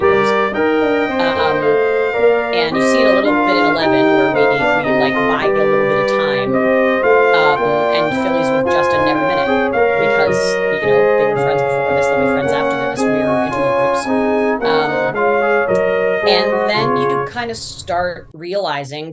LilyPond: <<
  \new Staff \with { instrumentName = "trumpet" } { \time 4/4 \tempo 4 = 111 d''4 g''2 f''4~ | f''4 dis''4 f''4 g''4 | f''4 dis''4 d''2 | dis''4 f''4 g''2 |
gis''4 g''4 f''4 dis''4~ | dis''4 f''2 fis''4 | gis''2. fis''4 | f''4 dis''2 cis''4 | }
  \new Staff \with { instrumentName = "horn" } { \time 4/4 ais'4 dis''2. | d''4 c''4 ais'8 gis'8 g'4 | c''8 d''8 g'8 a'8 b'2 | c''2 d''4 c''4~ |
c''4 cis''2. | c''4 cis''2. | dis''4 cis''4 gis'4 ais'8 c''8 | cis''2 c''4 gis'4 | }
  \new Staff \with { instrumentName = "trombone" } { \time 4/4 g'4 ais'4 c''2 | ais'4 g'4 f'4 dis'4~ | dis'8 d'8 dis'8 f'8 g'2~ | g'4 f'2 e'4 |
f'4. gis'8 ais'2 | gis'2. cis'4 | gis'8 fis'8 f'4 dis'4 cis'8 dis'8 | f'8 gis'8 ais'4 gis'8 fis'8 f'4 | }
  \new Staff \with { instrumentName = "tuba" } { \time 4/4 g4 dis'8 d'8 c'8 ais8 a4 | ais4 c'4 d'4 dis'4 | a8 b8 c'4 g2 | c'4 a4 ais4 c'4 |
f'8 dis'8 cis'8 c'8 ais8 gis8 fis4 | gis4 cis4 cis'8 c'8 ais4 | c'4 cis'4 c'4 ais4 | gis4 fis4 gis4 cis4 | }
>>